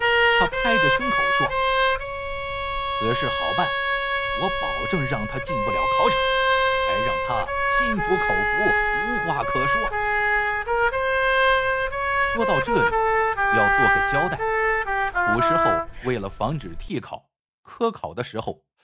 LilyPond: \new Staff \with { instrumentName = "oboe" } { \time 4/4 \tempo 4 = 121 ais'4 c''4 cis''4 c''4 | cis''1~ | cis''2. c''4~ | c''2. cis''4 |
gis'2. cis''4 | gis'4. ais'8 c''2 | cis''4 c''8 ais'8 a'4 g'4~ | g'4 a'4 g'8 f'8 e'4 | }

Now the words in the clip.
他拍着胸口说。此事好办，我保证让他进不了考场，还让他心服口服，无话可说。说到这里，要做个交代：古时候为了防止替考，科考的时候